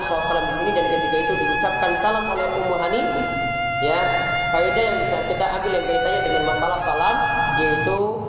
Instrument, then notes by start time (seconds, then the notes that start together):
violin
0.00 G#5
2.36 F5
5.63 F#5
6.81 G#5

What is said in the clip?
SAW di sini dan ketika itu diucapkan salam oleh Ummu Hani ya kaidah yang bisa kita ambil yang kaitannya dengan masalah salam yaitu